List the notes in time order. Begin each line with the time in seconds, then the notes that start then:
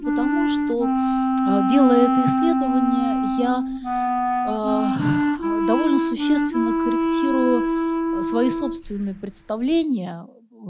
0.00 D4
0.75 C4
3.81 B3
4.63 C4
4.98 D4
5.39 E4
6.15 D4
6.50 E4